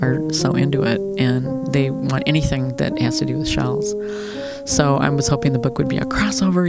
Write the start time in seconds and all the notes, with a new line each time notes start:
0.02 D#3
0.37 F3
0.71 G3
1.44 C4
2.16 C#4
2.89 D#4
3.62 G#3
4.34 C#4
4.69 C4
5.07 A#3
5.80 C4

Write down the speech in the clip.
are so into it and they want anything that has to do with shells. So I was hoping the book would be a crossover,